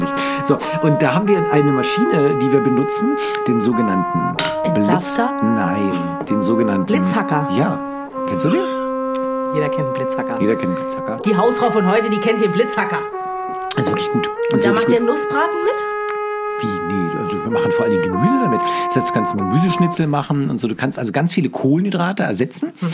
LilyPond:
\new Staff \with { instrumentName = "trombone" } { \time 4/4 \tempo 4 = 96 cis'4 dis'4 gis'2~ | gis'2 f'4 dis'4 | cis'2 c'4 cis'4~ | cis'4 c'2.~ |
c'2 gis'2~ | gis'4 fis'4 gis'4 ais'4 | gis'1 | ais'4 f'2 fis'8 f'8 | }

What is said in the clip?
nicht. So, und da haben wir eine Maschine, die wir benutzen, den sogenannten Entsafter? Blitz. Nein, den sogenannten Blitzhacker. Ja. Kennst du den? Jeder kennt einen Blitzhacker. Jeder kennt einen Blitzhacker. Die Hausfrau von heute, die kennt den Blitzhacker. Das ist wirklich gut. Das Und da macht ihr gut. Nussbraten mit? Wie? Nee, also wir machen vor allen Dingen Gemüse damit. Das heißt, du kannst einen Gemüseschnitzel machen und so. Du kannst also ganz viele Kohlenhydrate ersetzen